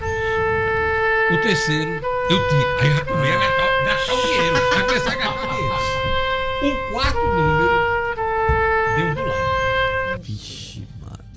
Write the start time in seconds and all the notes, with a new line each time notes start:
0.00 A4
2.02 B4
3.06 C5
4.07 B4
5.11 C5
7.14 A#4
8.16 A4
9.15 C5